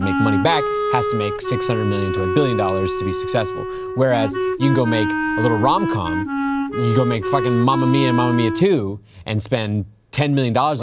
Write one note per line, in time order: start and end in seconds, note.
0.00 0.48 C#4
0.48 1.41 G#4
1.41 4.05 F#4
4.09 4.31 C#4
4.31 4.55 F#4
4.58 4.81 E4
4.81 5.74 D#4
5.74 5.98 E4
6.02 6.24 D#4
6.24 6.69 C#4
6.69 7.17 G#4
7.19 7.67 F#4
7.68 8.64 E4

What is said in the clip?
make money back, has to make 600 million to a billion dollars to be successful. Whereas you can go make a little rom com, you go make fucking Mamma Mia and Mamma Mia 2 and spend ten million dollars